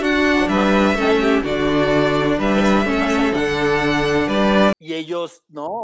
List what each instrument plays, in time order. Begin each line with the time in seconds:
0.00 cello D4, viola D4, violin F#4 F#5
0.48 cello G3, violin B4 E5
0.94 cello A3, viola C#4, violin A4
1.20 violin G4
1.43 cello D3, viola D4, violin F#4 D5
2.38 cello G3, violin B4 E5
2.84 cello A3, viola C#4, violin A4
3.32 cello D3, viola D4, violin F#5
4.26 cello G3, violin B4 D5